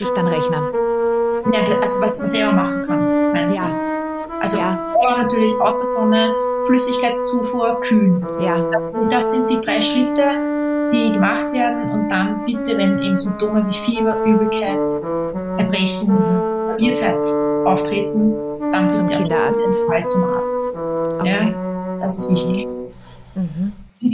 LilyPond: \new Staff \with { instrumentName = "bassoon" } { \time 4/4 \tempo 4 = 84 b4 ais4 b4 cis'4 | d'4 dis'4 e'4 b4~ | b2.~ b8 e8~ | e8 a4 d'2~ d'8~ |
d'4. cis'4 gis4 a8~ | a8 d8 e8 fis4 a4 d8~ | d2 d'4 ais4 | b4 e4 fis4 b,4 | }